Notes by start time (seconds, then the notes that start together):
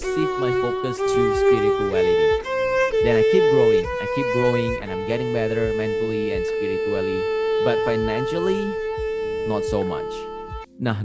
0.02 F#4
0.97 G4
1.92 A4
2.44 C5
2.91 A4
3.84 B4
4.85 A4